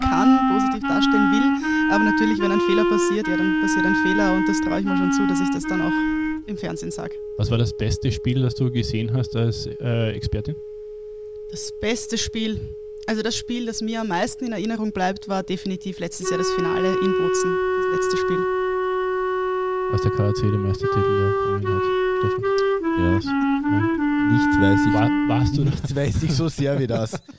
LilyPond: \new Staff \with { instrumentName = "clarinet" } { \time 4/4 \tempo 4 = 75 c'4 cis'4 dis'4 f'4 | dis'2 cis'4 dis'4 | gis'1~ | gis'1~ |
gis'1~ | gis'16 fis'2.~ fis'8.~ | fis'2 g'4 fis'4 | g'8 e'8 cis'8 d'16 e'16 d'2 | }